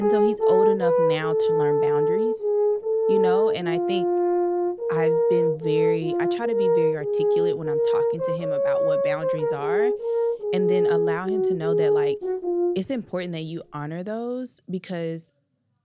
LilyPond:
\new Staff \with { instrumentName = "horn" } { \time 4/4 \tempo 4 = 150 gis'4 a'4 b'4 a'4~ | a'2 gis'4 a'4~ | a'4 f'2. | ais'2 a'4 f'4 |
ais'4. gis'4. ais'4~ | ais'8 c''8 cis''2 c''8 ais'8 | gis'4 ais'4 gis'2 | fis'4 gis'4. fis'8 f'4 | }